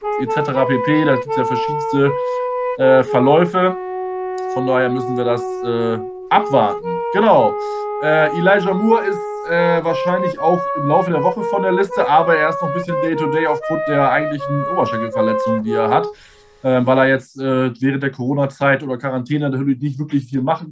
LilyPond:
\new Staff \with { instrumentName = "saxophone" } { \time 4/4 \tempo 4 = 119 gis'8 a'8 b'4. a'4. | b'4. a'8 gis'4 fis'4~ | fis'1~ | fis'8 gis'4 ais'4 gis'4.~ |
gis'2. ais'8 c''8~ | c''8 cis''4. b'8 ais'4 b'8 | cis''4. c''8 ais'4 dis''4~ | dis''8 cis''4. c''4 gis'4 | }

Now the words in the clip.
etc. pp. Da gibt es ja verschiedenste äh, Verläufe. Von daher müssen wir das äh, abwarten. Genau. Äh, Elijah Moore ist äh, wahrscheinlich auch im Laufe der Woche von der Liste, aber er ist noch ein bisschen Day-to-Day -Day aufgrund der eigentlichen Oberschenkelverletzung, die er hat, äh, weil er jetzt äh, während der Corona-Zeit oder Quarantäne natürlich nicht wirklich viel machen